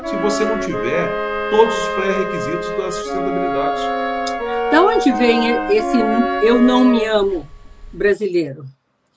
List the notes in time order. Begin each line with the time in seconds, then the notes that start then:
0.00 C#4 E4 C#5 E5
0.35 F#4
0.69 G#3 G#4 C5 D#5
3.03 C#4 C#5 F5
3.73 C4
4.38 A#3 A#4 F#5
5.07 G#3 D#4 C5
5.74 C#4 F4 C#5 F5
6.07 F#4
6.41 G#3 G#4 D#5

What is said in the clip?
se você não tiver todos os pré-requisitos da sustentabilidade. Só. Da onde vem esse eu não me amo brasileiro?